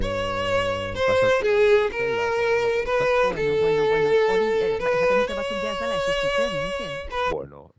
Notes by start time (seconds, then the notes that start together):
0.01 C#5
0.94 C5
1.42 G#4
1.91 A#4
2.85 B4
3.36 A4
4.79 B4
5.27 C#5
7.10 B4